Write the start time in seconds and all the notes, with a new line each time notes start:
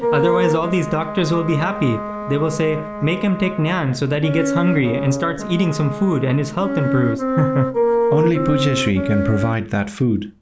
0.00 A#3
0.61 G#3
4.21 C#4
4.80 C#3
5.38 G#3
6.59 C#4
7.17 C4
7.73 A#3
8.32 C4
8.94 C#4